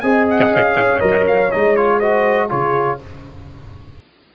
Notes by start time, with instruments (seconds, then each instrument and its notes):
0.00 tuba C4, trombone G#4, horn D#5, trumpet G#5
0.29 trumpet F#5
0.50 tuba C#4, trumpet F5
0.73 horn C#5
0.99 tuba F#3, trombone A#4, trumpet D#5
1.27 trumpet F5
1.51 tuba G#3, trombone D#4, trumpet D#5
1.75 trombone F4, trumpet C#5
1.98 trombone F#4, horn C5, trumpet D#5
2.48 tuba C#3, trombone F4, horn G#4, trumpet C#5